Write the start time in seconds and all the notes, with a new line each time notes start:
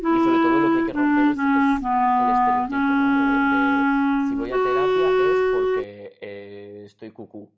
0.00 E4
0.91 D4
1.34 C#4
1.80 B3
2.68 C#4
4.49 F#4